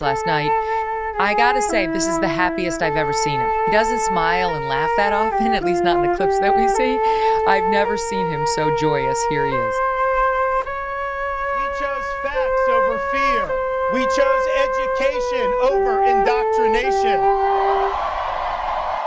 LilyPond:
\new Staff \with { instrumentName = "flute" } { \time 4/4 \tempo 4 = 107 a'2 gis'4 e'4~ | e'4 a'2. | ais'4 a'8 g'8 f'4 g'4 | a'2 ais'2~ |
ais'4 c''2 cis''4~ | cis''2 c''4 cis''4 | c''2. b'4 | g'4 a'4 g'2 | }